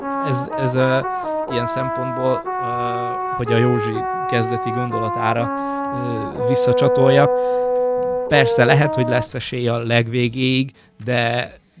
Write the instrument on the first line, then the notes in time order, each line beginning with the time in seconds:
trombone
0.00 C#4
0.50 D#4
0.79 E4
1.02 F#4
1.23 D#4
1.49 E4
2.45 F#4
3.45 G#4
3.94 F#4
4.90 F4
5.37 C#4
6.35 B3
8.30 A#3
8.79 D#4